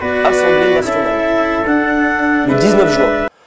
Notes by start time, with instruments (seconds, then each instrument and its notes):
0.00 tuba B3, cello F#4, trumpet B4, clarinet D5
0.80 tuba C#4, cello E4, trumpet A4, clarinet E5
1.64 tuba D4, cello D4, clarinet F#5
2.48 tuba G#3, trumpet B4, clarinet E5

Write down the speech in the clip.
Assemblée nationale. Le 19 juin,